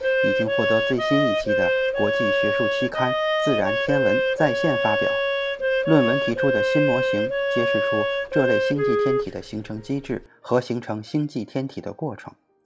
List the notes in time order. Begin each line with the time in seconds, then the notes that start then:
0.00 C5
0.46 C#5
0.96 D#5
1.45 C5
1.93 C#5
2.92 D#5
3.63 C#5
3.88 C5
4.37 C#5
5.59 C5
5.84 C#5
6.35 C5
7.29 C#5
8.31 C5
8.75 G#4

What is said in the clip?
已经获得最新一期的国际学术期刊《自然天文》在线发表。论文提出的新模型揭示出这类星际天体的形成机制和形成星际天体的过程。